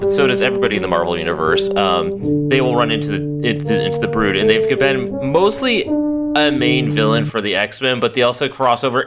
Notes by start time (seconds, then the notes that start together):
0.00 G3
0.73 F#3
1.46 G3
2.22 D3
3.65 A#3
4.39 A3
4.75 G3
5.11 C#4
5.87 D4
6.58 D3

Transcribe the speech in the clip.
but so does everybody in the Marvel universe, um, they will run into the into, into the Brood, and they've been mostly a main villain for the X Men, but they also crossover.